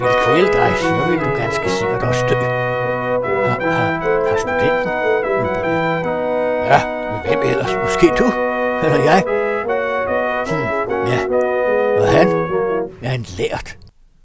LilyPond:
<<
  \new Staff \with { instrumentName = "trumpet" } { \time 4/4 \tempo 4 = 149 dis''4 e''4 fis''4 e''4~ | e''4 dis''2. | e''4 g''4 fis''8 g''16 a''16 g''4 | fis''4 e''8 fis''8 g''4 fis''4~ |
fis''2. e''4 | dis''2. e''4 | fis''4 dis''4 e''4 fis''8 e''8 | dis''2 cis''2 | }
  \new Staff \with { instrumentName = "horn" } { \time 4/4 b'2.~ b'8 ais'16 gis'16 | ais'4 b'2.~ | b'2 c''4 b'4~ | b'1~ |
b'2 cis''4 ais'4 | b'1 | cis''4. b'8 ais'8 gis'8 fis'4~ | fis'4 gis'2 fis'8 e'8 | }
  \new Staff \with { instrumentName = "trombone" } { \time 4/4 fis'4 gis'4 fis'4 gis'8 e'8 | cis'8 fis'2.~ fis'8 | b4 e'2. | dis'4 e'2 dis'4~ |
dis'2 cis'4 fis'4~ | fis'2. gis'4 | fis'2 e'4 cis'4 | b2. ais4 | }
  \new Staff \with { instrumentName = "tuba" } { \time 4/4 b8 ais8 gis8 fis8 e8 dis8 cis4 | fis4 b,2 b4 | g8 fis8 e4 a4 b4~ | b8 a8 g8 fis8 e4 b4~ |
b2 ais4 fis4 | b2 ais4 gis4 | ais4 b4 cis'4 ais4 | b4 gis4 e4 fis4 | }
>>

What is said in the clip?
ville kvæle dig, så ville du ganske sikkert også dø. Har, har, har studenten? udbrød jeg. Ja, med hvem ellers? Måske du? Eller jeg? Hmm, ja. Og han? Ja, han lært.